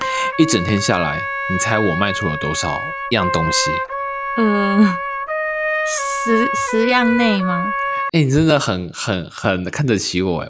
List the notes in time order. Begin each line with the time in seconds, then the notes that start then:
0.00 C5
0.31 C#5
3.16 C5
3.89 C#5
5.27 D#5
5.97 C#5
6.67 B4
7.39 C#5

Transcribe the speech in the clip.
一整天下来，你猜我卖出了多少样东西？嗯。十十样内吗？哎，你真的很很很看得起我哎！